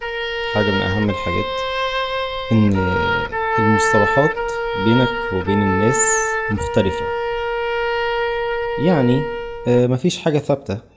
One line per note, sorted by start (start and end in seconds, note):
0.00 1.07 A#4
1.07 2.71 C5
2.73 3.28 A#4
3.31 4.35 A4
4.35 5.44 A#4
5.45 6.55 A4
6.56 9.82 A#4